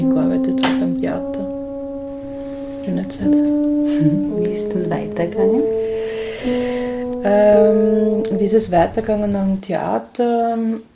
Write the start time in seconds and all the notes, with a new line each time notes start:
0.00 C4
1.05 C#4
3.21 D4
4.29 G#3
5.33 A3
6.43 B3
7.51 A3